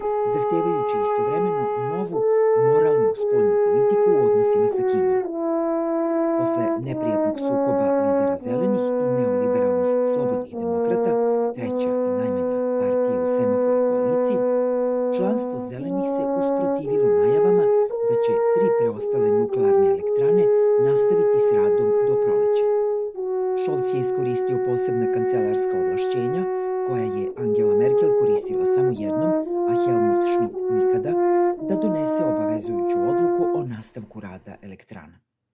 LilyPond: \new Staff \with { instrumentName = "horn" } { \time 4/4 \tempo 4 = 57 gis'2 a'4 gis'4~ | gis'8 fis'8 e'4. dis'8 cis'4 | b2 ais4 b4~ | b2. cis'4 |
gis'4 ais'4 gis'8 g'8 gis'4~ | gis'2 fis'2~ | fis'2 gis'4 fis'8 dis'8 | f'4 fis'8 f'8 dis'4 f'4 | }